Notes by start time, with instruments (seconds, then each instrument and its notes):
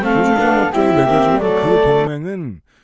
0.00 double bass A3, viola C4, flute A4, clarinet F5
0.36 double bass B3, viola D4
0.72 double bass C4, viola E4, flute G4, clarinet E5
1.04 double bass A#3, viola C4
1.38 double bass F#3, viola A3, flute A4, clarinet D5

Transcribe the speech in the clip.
군수지원 협정이 맺어지면 그 동맹은